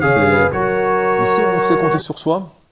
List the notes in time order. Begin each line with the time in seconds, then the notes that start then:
0.00 C#3 G#4 C#5 F5
0.29 B4
0.51 F#3 F#4 A#4 C#5